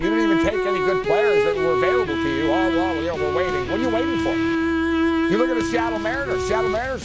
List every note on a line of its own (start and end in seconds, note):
0.01 0.52 E4
0.52 1.04 F#4
1.04 1.56 G#4
1.56 2.06 F#4
2.06 3.11 E4
3.15 3.67 F#4
3.67 6.24 E4
6.24 6.77 F#4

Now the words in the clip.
You didn't even take any good players that were available to you. Oh, well, you know, we're waiting. What are you waiting for? You look at the Seattle Mariners. Seattle Mariners